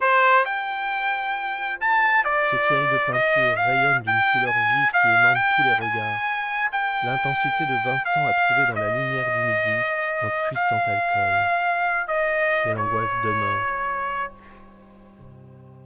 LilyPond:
\new Staff \with { instrumentName = "trumpet" } { \time 4/4 \tempo 4 = 134 c''4 g''2. | a''4 d''2 dis''4 | f''4 g''4 gis''4 f''4 | g''4 gis''2 g''4~ |
g''2 f''4. dis''8~ | dis''2.~ dis''8 f''8~ | f''2. dis''4~ | dis''8 cis''2.~ cis''8 | }